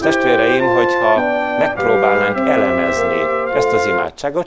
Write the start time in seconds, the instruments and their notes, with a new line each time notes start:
0.00 tuba E4, trombone G4, horn C5, trumpet G5
0.58 tuba F4, trombone F4, trumpet A5
1.15 tuba B3, trombone D4, horn D5, trumpet G5
1.76 tuba G3, trombone G4, horn B4, trumpet F5
2.34 tuba C4, horn C5, trumpet E5
2.95 tuba A#3
3.46 trombone F4, trumpet F5
3.52 tuba A3